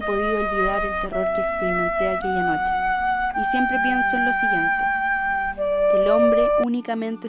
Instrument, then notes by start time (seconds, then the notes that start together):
flute
0.00 D#5
1.11 E5
2.21 F#5
3.33 G5
5.56 D5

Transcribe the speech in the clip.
he podido olvidar el terror que experimenté aquella noche. Y siempre pienso en lo siguiente. El hombre únicamente